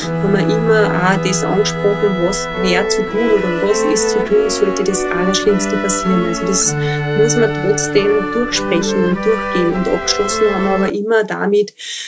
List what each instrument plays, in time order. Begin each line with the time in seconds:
0.00 double bass E3, cello B3, viola G#4, oboe E5
2.51 double bass F#3, viola A4
3.07 double bass G#3, cello E4, viola B4
3.42 cello D4
3.67 double bass A3, cello C4, viola A4
3.96 cello B3
4.28 double bass A#3, cello C#4, viola F#4
4.85 double bass B3, cello D4, oboe D5
5.16 double bass F#3
5.46 double bass G3, viola B4, oboe E5
6.03 double bass A3, cello C#4, viola A4
6.62 double bass D3, cello D4, oboe F#5
7.96 double bass F#3, oboe D5
8.54 double bass G3, viola G4, oboe B4
8.82 viola A4, oboe C5
9.11 cello G4, viola B4, oboe D5
9.71 double bass C4, viola C5, oboe E5
10.02 double bass B3
10.29 double bass A3, cello A4
10.60 double bass G3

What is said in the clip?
haben wir immer auch das angesprochen, was wäre zu tun oder was ist zu tun, sollte das Allerschlimmste passieren. Also das muss man trotzdem durchsprechen und durchgehen. Und abgeschlossen haben wir aber immer damit,